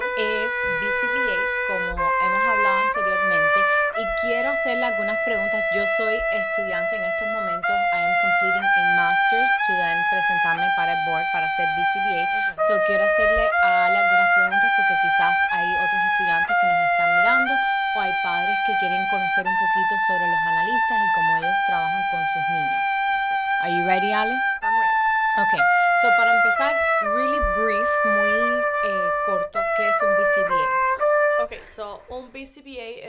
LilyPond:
\new Staff \with { instrumentName = "trumpet" } { \time 4/4 \tempo 4 = 61 b'2 c''4 d''4 | e''2.~ e''8. f''16~ | f''8. g''4 gis''4 g''4~ g''16~ | g''8. dis''4 f''4 g''4 gis''16~ |
gis''8. f''4 g''2 a''16~ | a''4.~ a''16 g''2~ g''16~ | g''4 a''4 f''4 e''8 d''8~ | d''2 e''8 d''8 c''8 d''8 | }